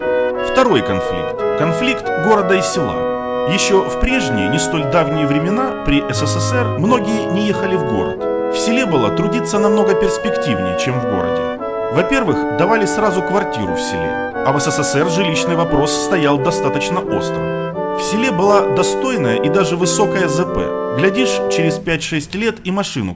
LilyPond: <<
  \new Staff \with { instrumentName = "clarinet" } { \time 4/4 \tempo 4 = 88 b'8 cis''8 dis''4 e''4 fis''8 e''8 | dis''2 fis''4 e''4 | dis''2 cis''2 | e''2 cis''2 |
d''4 e''4 fis''2 | g''4 fis''4 d''2 | b'4 c''4 d''4 b'4 | g'4 c''4 d''2 | }
  \new Staff \with { instrumentName = "horn" } { \time 4/4 fis'4 b'2 cis''4 | b'2 gis'2~ | gis'4. fis'8 e'4 fis'4 | e'4 gis'4 a'4 cis''4 |
b'4 a'2. | b'4 cis''4 b'4 a'4 | g'2 a'4 g'4 | d'4 g'4 a'4 g'4 | }
  \new Staff \with { instrumentName = "trombone" } { \time 4/4 dis'8 e'8 fis'4 gis'4 fis'4~ | fis'2 dis'4. cis'8~ | cis'4 c'4 gis4 a4 | b4 e'2 fis'4~ |
fis'4 e'4 d'2~ | d'4 cis'4 d'8 e'8 fis'4 | d'4 e'4 d'2 | b4 c'2 b4 | }
  \new Staff \with { instrumentName = "tuba" } { \time 4/4 b4. ais8 gis4 ais4 | b2 c'4 cis'4 | gis4 gis,4 cis4 fis4 | gis4 e4 a4 ais4 |
b4 cis'4 d'4 cis'4 | b4 ais4 b8 c'8 d'4 | g4 e4 fis4 g4~ | g8 f8 e4 fis4 g4 | }
>>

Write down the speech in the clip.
Второй конфликт. Конфликт города и села. Еще в прежние, не столь давние времена при СССР многие не ехали в город. В селе было трудиться намного перспективнее, чем в городе. Во-первых, давали сразу квартиру в селе, а в СССР жилищный вопрос стоял достаточно остро. В селе была достойная и даже высокая ЗП. Глядишь, через 5-6 лет и машину